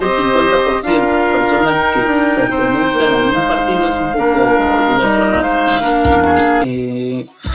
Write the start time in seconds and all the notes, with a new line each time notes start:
0.00 C4 G4 C5 D#5
0.82 D4 F4 A#4 F5
1.65 D#4 G5
2.06 D4
2.50 C4 C5
2.92 A#3
3.31 G#3 F5
4.16 A#3 D4 A#4
4.57 G#3
4.99 G3 D#4 D#5
5.39 G#3 C5 F5
5.81 A#3 D4 A#4
6.25 G#4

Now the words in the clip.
del 50% personas que pertenezcan al mismo partido es un poco dudoso, ¿no? Eh,